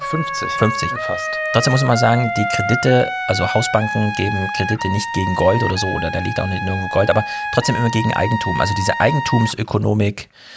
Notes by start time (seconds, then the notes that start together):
0.00 C#5
0.94 D#5
1.91 F5
2.86 F#5
3.79 G#5
4.78 A#5
5.74 G#5
7.61 A#5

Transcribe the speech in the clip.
50. 50. Fast. Trotzdem muss man sagen, die Kredite, also Hausbanken geben Kredite nicht gegen Gold oder so, oder da liegt auch nicht nirgendwo Gold, aber trotzdem immer gegen Eigentum. Also diese Eigentumsökonomik,